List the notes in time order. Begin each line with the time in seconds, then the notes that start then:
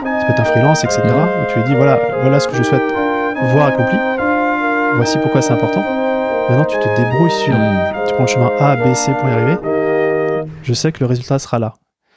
0.00 C4 D#4 D#5 G#5
0.44 A#3 G5
0.84 G#3 C5 F5
1.69 A#3 A#4 D5
2.10 G#4 C5
2.50 D#4 G4 A#4 G5
2.93 D4 F4
3.33 C4 D#4 C5 G#5
3.78 G5
4.17 D4 F4 F5
4.60 A#4
5.01 D#4 G5
5.43 D4
5.84 C4 C5
6.30 A#3
6.70 G#3 G#5
7.10 G3 A#4 A#5
7.51 D#5 G5
7.93 G#3 C5 F5
8.76 A#3 D4 A#4
9.19 G#4
9.59 D#3 A#3 G4 D#5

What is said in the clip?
Ça peut être un freelance, etc. Mhm. Où tu lui dis, voilà, voilà ce que je souhaite voir accompli. Voici pourquoi c'est important. Maintenant, tu te débrouilles sur. Mhm. Tu prends le chemin A, B, C pour y arriver. Je sais que le résultat sera là.